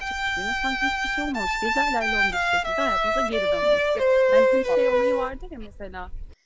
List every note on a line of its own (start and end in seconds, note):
0.00 1.33 G5
1.34 2.01 A5
2.01 2.32 G5
2.32 2.64 F5
2.64 3.31 E5
3.32 3.98 D5
3.98 4.64 C5
4.64 5.30 B4